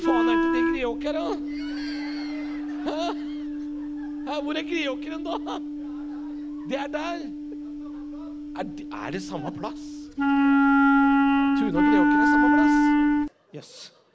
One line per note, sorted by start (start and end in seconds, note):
0.00 0.78 E4
0.78 10.13 D4
10.17 11.72 C#4
11.72 13.28 D4